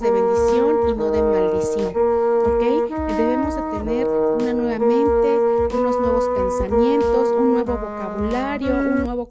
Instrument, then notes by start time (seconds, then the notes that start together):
bassoon
0.00 A#3
0.97 D#3
1.93 A#3
2.88 D#4
3.83 D#3
4.78 A#3
5.70 B3
6.69 A#3
7.65 G#3
8.59 C#4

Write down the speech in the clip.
de bendición y no de maldición. ¿ok? Debemos de tener una nueva mente, unos nuevos pensamientos, un nuevo vocabulario, un nuevo